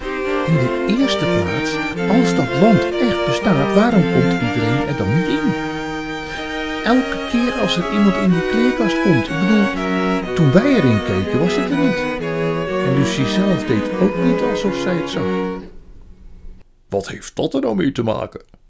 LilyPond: <<
  \new Staff \with { instrumentName = "violin" } { \time 4/4 \tempo 4 = 123 c''2 d''4 g''4 | f''2 d''4 dis''4 | f''2 g''2~ | g''2. gis''4 |
e''4 fis''4 gis''4 fis''4 | e''4 dis''2~ dis''8 e''8 | fis''4 cis''2 dis''4 | b'2. ais'4 | }
  \new Staff \with { instrumentName = "violin" } { \time 4/4 g'4 f'4 ais'2 | a'4 c''4 ais'2 | a'4 ais'2.~ | ais'4 dis''2. |
cis''4 b'2 cis''4 | ais'4 fis'2 gis'4 | b'4 gis'4 fis'8 e'8 dis'4~ | dis'4 cis'8 dis'8 f'4 fis'4 | }
  \new Staff \with { instrumentName = "viola" } { \time 4/4 dis'8 d'8 c'4 g'8 f'8 dis'8 d'8 | c'4 f'2 g'4 | c'4 d'4 dis'2~ | dis'4 ais'2 gis'4~ |
gis'4 fis'4 e'4 cis'4~ | cis'4 b2.~ | b2 ais2 | b8 ais8 gis4 cis'2 | }
  \new Staff \with { instrumentName = "cello" } { \time 4/4 c'8 ais8 a4 g8 f8 dis4 | f4 a4 ais4 g4 | f4 ais4 dis2~ | dis4 dis'4 cis'4 c'4 |
cis'4 dis'4 e'4 ais4 | fis4 b,4 b8 ais8 gis8 fis8 | e8 dis8 e4 fis4 g4 | gis8 fis8 f8 dis8 cis4 fis4 | }
>>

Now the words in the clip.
in de eerste plaats, als dat land echt bestaat, waarom komt iedereen er dan niet in? Elke keer als er iemand in die kleerkast komt, ik bedoel, toen wij erin keken, was het er niet. En Lucie zelf deed ook niet alsof zij het zag. Wat heeft dat er nou mee te maken?